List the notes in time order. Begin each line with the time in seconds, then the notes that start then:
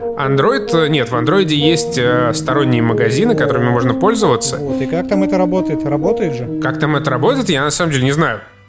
0.00 A#3
0.22 G#3
0.66 A#3
1.11 D#3
1.59 A#3
2.01 D#3
2.46 D#4
2.86 G#3
3.35 C#4
3.78 C4
4.20 A#3
4.67 C4
5.10 D4
5.56 D#4
6.01 A#3
6.43 D#3